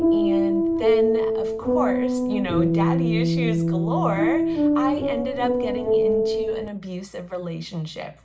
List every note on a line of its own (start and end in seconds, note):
0.00 0.80 E4
0.80 1.64 A3
1.65 2.48 B3
2.50 4.16 E3
4.16 4.55 E4
4.55 4.97 D4
5.00 5.42 C#4
5.42 5.84 B3
5.84 6.67 A3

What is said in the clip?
And then, of course, you know, daddy issues galore. I ended up getting into an abusive relationship.